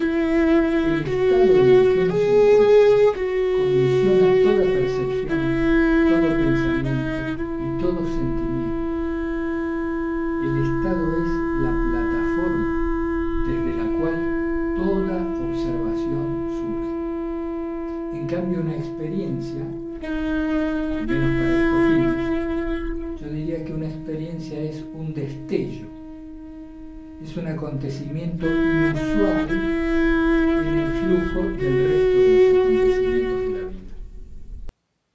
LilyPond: \new Staff \with { instrumentName = "viola" } { \time 4/4 \tempo 4 = 57 e'4 fis'4 gis'4 fis'4~ | fis'4 e'4. dis'8 e'4~ | e'1~ | e'1~ |
e'2. dis'4 | e'2 dis'2~ | dis'2. e'8 dis'8 | e'2 fis'2 | }